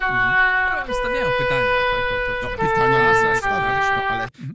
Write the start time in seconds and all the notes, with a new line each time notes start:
0.00 F#4
0.88 B4
2.58 A4
3.41 G4